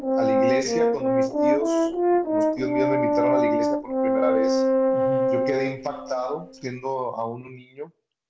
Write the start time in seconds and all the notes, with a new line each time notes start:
0.00 C4
0.65 A#3
0.98 C4
1.33 D4
1.59 E4
1.92 F4
2.24 D#4
2.60 D4
3.85 C4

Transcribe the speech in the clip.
a la iglesia, cuando mis tíos, unos tíos míos me invitaron a la iglesia por primera vez, Ujú. yo quedé impactado siendo aún un niño